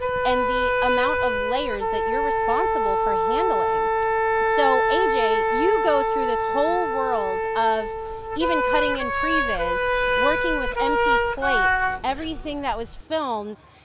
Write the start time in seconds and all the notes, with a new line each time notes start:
0.00 B4
1.79 A4
8.40 B4
8.98 C#5
9.58 B4
10.75 A#4
11.41 F#4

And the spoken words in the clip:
and the amount of layers that you're responsible for handling. So, AJ, you go through this whole world of even cutting in previs, working with empty plates, everything that was filmed,